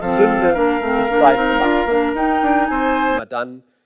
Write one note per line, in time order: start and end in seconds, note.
0.00 0.54 F3
0.00 0.54 C4
0.00 0.53 A4
0.00 2.14 F5
0.53 0.80 A#3
0.53 0.81 D4
0.53 2.68 A#4
0.80 1.07 A3
0.80 1.08 C4
1.09 1.35 A#3
1.09 1.34 D4
1.34 1.60 C4
1.34 1.61 D#4
1.60 1.85 D4
1.60 1.88 F4
1.85 2.12 A#3
1.85 2.15 D4
2.14 2.40 D#4
2.14 3.19 D#4
2.14 2.65 G5
2.42 2.68 D4
2.65 3.19 C4
2.65 3.19 C5
2.65 3.19 G#5